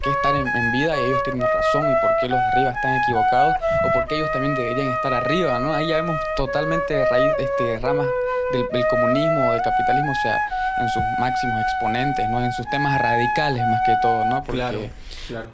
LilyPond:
\new Staff \with { instrumentName = "flute" } { \time 4/4 \tempo 4 = 133 cis''4 gis''4 cis''4 dis''4 | e''4 fis''4 gis''4 fis''4 | e''4 dis''2.~ | dis''2~ dis''16 cis''4 dis''8.~ |
dis''16 cis''4 b'2 dis''8.~ | dis''16 e''4 fis''4 gis''4 fis''8.~ | fis''1 | gis''2 fis''2 | }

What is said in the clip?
qué estar en, vida y ellos tienen razón y por qué los de arriba están equivocados o por qué ellos también deberían estar arriba, ¿no? Ahí ya vemos totalmente raíz, este, ramas del, del comunismo o del capitalismo, o sea, en sus máximos exponentes, ¿no? En sus temas radicales más que todo, ¿no? Porque claro, claro.